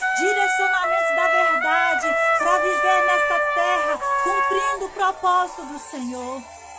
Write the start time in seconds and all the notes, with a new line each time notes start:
0.00 F#5
0.82 E5
1.60 F#5
2.01 E5
2.39 D5
4.00 C#5